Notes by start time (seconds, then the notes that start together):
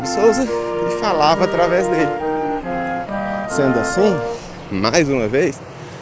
0.00 C4 F4 A4 F5
0.43 A#3 F4 A#4 D5
1.09 G#3
1.31 G3 G4 D#5
1.50 F3
1.74 D#3 F4 F5
1.95 D3
2.18 D#3 D#4 G5
2.39 D4
2.60 F3 C4 G#4 F5
3.06 G3 A#3 G4 D#5
3.48 A3 C4 F4
3.91 A#3 D5